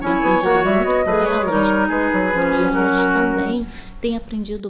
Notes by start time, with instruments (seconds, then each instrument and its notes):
0.00 bassoon C#4, clarinet E4, oboe C#5, flute G#5
0.21 bassoon B3
0.42 bassoon A#3, clarinet F#4, flute F#5
0.64 bassoon G3, flute E5
0.84 bassoon B3, flute D#5
1.05 bassoon A3, clarinet G#4, oboe B4
1.25 bassoon G#3, flute C#5
1.45 bassoon G3, clarinet D#4, oboe A#4
1.87 bassoon G#3, oboe G#4, flute B4
2.12 bassoon F#3
2.33 bassoon F3, clarinet C#4
2.73 bassoon F#3, oboe F#4, flute A#4